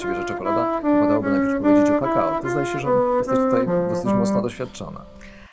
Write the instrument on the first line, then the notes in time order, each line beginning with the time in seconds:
bassoon
0.00 F4
0.44 E4
0.82 D4
1.20 C#4
1.62 D4
2.02 E4
2.43 F4
2.83 B3
3.26 C4
3.65 F3
4.04 G3